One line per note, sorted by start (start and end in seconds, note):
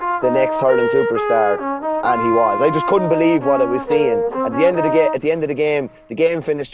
0.00 0.21 F4
0.21 0.67 D#4
0.68 1.13 A#4
1.14 1.59 G#4
1.59 1.81 C#4
1.81 2.04 D#4
2.06 2.95 F4
2.95 3.40 D#4
3.40 3.86 C#4
3.86 4.31 A#3
4.33 4.50 C4
4.50 4.73 C#4
4.73 5.19 D#4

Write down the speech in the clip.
the next hurling superstar. And he was. I just couldn't believe what I was seeing. At the end of the game, at the end of the game, the game finished